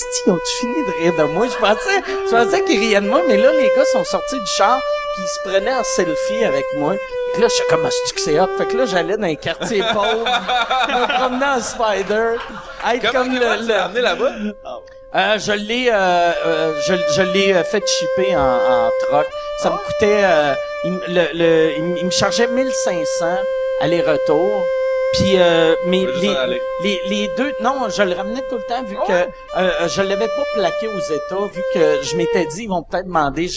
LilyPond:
\new Staff \with { instrumentName = "violin" } { \time 4/4 \tempo 4 = 59 b'2 g'4 c''4 | d''4. c''4. b'4 | g'4 c''2.~ | c''1 |
d''4. c''4. d''4~ | d''4 c''2.~ | c''1~ | c''4 d''2 c''8 ais'8 | }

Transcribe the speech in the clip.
ils ont fini de rire de moi? Je pensais, je pensais qu'ils riaient de moi, mais là, les gars sont sortis du char, puis ils se prenaient en selfie avec moi. Fait que là, j'étais comme, asti que c'est hot. Fait que là, j'allais dans les quartiers pauvres, me promener en spider, être Comment, comme le... tu le- là-bas? Euh, je l'ai, euh, euh, je, je l'ai euh, fait shipper en, en truck. Ça me coûtait, euh, il, me- le, le, il, me- il me chargeait 1500 aller-retour. Puis, euh, mais les, les, les deux, non, je le ramenais tout le temps vu Ah que euh, je l'avais pas plaqué aux États, vu que je m'étais dit ils vont peut-être demander si